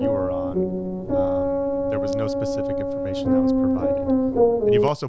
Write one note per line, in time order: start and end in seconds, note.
0.00 0.53 C#4
0.53 1.07 F#3
1.08 3.25 C#4
3.25 3.79 C4
3.80 4.05 C#4
4.05 4.32 C4
4.35 4.60 A#3
4.60 4.87 G#3